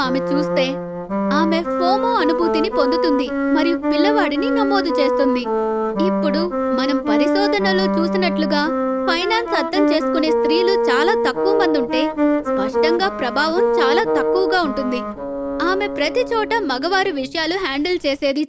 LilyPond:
\new Staff \with { instrumentName = "bassoon" } { \time 4/4 \tempo 4 = 111 f2 g4 c'4 | b8 a8 b4 cis'4 d'4 | cis'4 b4 a4 g4 | c'4 d'4 g2 |
c'4 f'8 e'8 d'8 c'8 ais4~ | ais4 dis4 dis'8 d'8 c'8 ais8 | gis4 ais4 dis4 gis4 | cis1 | }